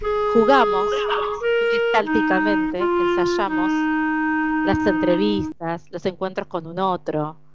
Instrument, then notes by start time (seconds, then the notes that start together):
clarinet
0.01 G#4
1.40 A#4
2.03 D#4
2.77 F4
3.45 D#4